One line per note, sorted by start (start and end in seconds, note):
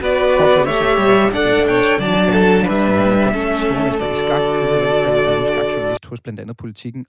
0.00 0.67 B3
0.00 0.67 F#4
0.00 0.64 B4
0.00 0.65 D5
0.64 0.97 A3
0.64 1.34 G4
0.64 1.31 C#5
0.64 1.31 E5
0.97 1.31 G3
1.31 1.97 D4
1.31 2.00 A4
1.31 1.67 D5
1.31 1.66 F#5
1.67 1.98 C#5
1.67 2.00 G5
1.98 2.65 F#3
1.98 3.32 D4
1.98 2.31 D5
1.98 2.67 A5
2.31 2.64 A4
2.64 3.34 G3
2.64 3.31 B4
2.64 3.99 E5
3.32 4.00 A3
3.32 3.99 C#4
3.32 5.97 A4
3.99 5.97 D3
3.99 5.97 F#4
3.99 5.97 D5